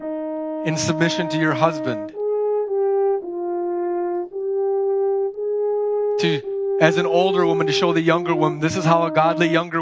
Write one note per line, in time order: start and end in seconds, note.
0.00 2.12 D#4
2.13 2.67 G#4
2.67 3.20 G4
3.22 4.29 F4
4.31 5.33 G4
5.33 6.40 G#4
6.42 8.03 G4
8.08 8.56 F4
8.56 9.63 D#4